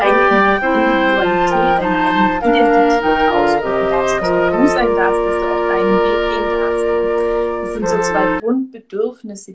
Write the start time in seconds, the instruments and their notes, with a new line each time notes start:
0.00 bassoon B3, clarinet G4, oboe D5, flute G5
0.29 bassoon G3
0.61 bassoon C4, clarinet E4, oboe C5
1.17 bassoon F3, clarinet F4
1.23 flute A5
1.49 oboe A#4, flute G5
1.78 clarinet D#4, oboe C5, flute A5
2.40 bassoon A#3, clarinet D4, oboe A#4, flute F5
2.99 bassoon D#3, clarinet D#4, flute G5
3.28 bassoon D3, clarinet F4, flute F5
3.60 bassoon C3, clarinet G4, flute D#5
3.91 oboe C5
4.20 bassoon F3, clarinet F4, oboe A#4
4.51 oboe A4
4.78 bassoon A#3, oboe A#4, flute D5
7.81 bassoon F3, oboe A4, flute C5
8.10 clarinet D#4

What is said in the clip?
eigene Individualität, deine eigene Identität ausdrücken darfst, dass du du sein darfst, dass du auch deinen Weg gehen darfst, ja. Das sind so zwei Grundbedürfnisse,